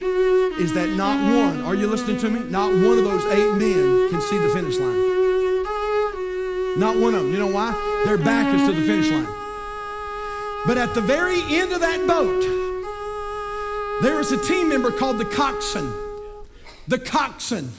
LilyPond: \new Staff \with { instrumentName = "viola" } { \time 4/4 \tempo 4 = 117 fis'4 dis'4 cis'4 b4~ | b4 fis'4 gis'4 fis'4 | gis'4 fis'2 gis'4 | fis'2. gis'4 |
cis'4 dis'4 gis'2~ | gis'2. fis'4~ | fis'4 gis'2.~ | gis'1 | }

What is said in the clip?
is that not one, are you listening to me? Not one of those eight men can see the finish line. Not one of them. You know why? Their back is to the finish line. But at the very end of that boat, there is a team member called the coxswain. The coxswain.